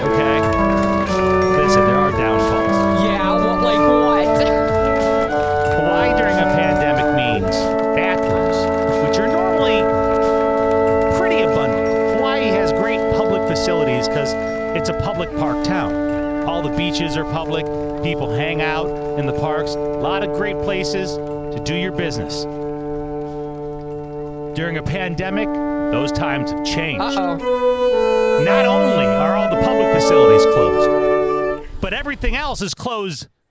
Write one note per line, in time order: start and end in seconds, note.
0.00 0.53 A3
0.00 1.08 E4
0.00 27.37 A4
0.00 1.07 C#5
0.56 1.07 G3
1.07 1.60 F#3
1.07 2.12 F#4
1.07 2.11 D5
1.61 2.10 G3
2.10 2.63 A3
2.10 3.17 E4
2.10 3.16 C#5
2.66 3.19 G3
3.17 3.72 F#3
3.17 4.75 D4
3.17 4.22 D5
3.72 4.23 D3
4.23 5.28 A3
4.23 5.28 E5
4.79 5.28 C#4
5.28 5.82 D3
5.28 7.38 D4
5.28 7.38 F#5
5.82 6.34 E3
6.34 6.84 F#3
6.84 7.37 D3
7.39 15.29 A3
7.39 15.28 C#4
7.39 15.29 E5
15.28 29.49 D4
15.28 17.39 D4
15.28 28.45 F#5
17.41 25.28 D3
25.28 26.86 D4
26.90 27.38 C#4
27.38 27.90 B3
27.38 29.50 B4
27.90 28.43 A3
28.44 29.49 G3
28.44 30.02 E5
29.50 30.54 A3
29.50 30.54 C#4
29.50 31.61 A4
30.02 31.60 D5
30.54 31.59 D3
30.54 31.59 F#4